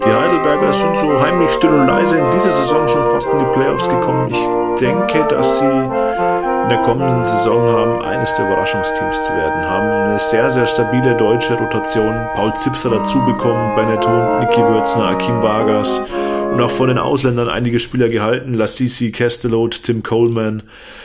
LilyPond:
<<
  \new Staff \with { instrumentName = "flute" } { \time 4/4 \tempo 4 = 112 dis''4 d''4 dis''4 f''4 | dis''4 d''4 c''2 | ais'4 d''4 e''4 f''4 | g''4 f''4 d''4 g''4~ |
g''1~ | g''1 | ais''4 gis''4 f''2 | dis''2 cis''2 | }
  \new Staff \with { instrumentName = "saxophone" } { \time 4/4 c''4. b'8 c''4. ais'8 | c''4 ais'2 a'4 | f'4 ais'8 a'8 g'4 c''8 a'8 | ais'4 a'4 ais'2~ |
ais'1~ | ais'1~ | ais'4 c''2 ais'4~ | ais'4 gis'8 fis'8 f'2 | }
  \new Staff \with { instrumentName = "saxophone" } { \time 4/4 g'2. f'4~ | f'2 g'4 f'8 dis'8 | d'4 ais4 c'4. f'8~ | f'8 e'8 f'2 dis'4~ |
dis'1~ | dis'1~ | dis'2 f'8 dis'8 cis'4~ | cis'4 c'4 gis2 | }
  \new Staff \with { instrumentName = "bassoon" } { \time 4/4 c'4 g4 c'8 ais8 a8 g8 | a4 ais4 dis4 f4 | ais,4 g8 a8 ais8 c'8 a8 f8 | c'4 f4 ais4 dis'4~ |
dis'2 dis2~ | dis2 dis'2 | g4 gis4 a4 ais8 gis8 | fis4 gis4 cis2 | }
>>